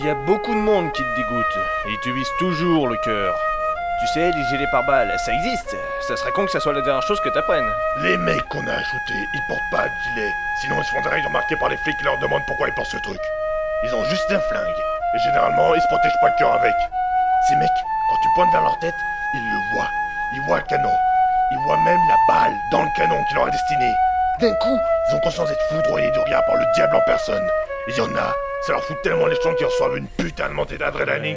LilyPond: \new Staff \with { instrumentName = "flute" } { \time 4/4 \tempo 4 = 64 gis'4 dis''4 cis''4 dis''4 | f''2 cis''4 dis''4~ | dis''4 gis''2.~ | gis''2 dis''2 |
f''2 fis''4 a''4 | gis''2 fis''4 a''4 | gis''4 fis''4 e''4 dis''4 | e''4 dis''8 cis''4. b'4 | }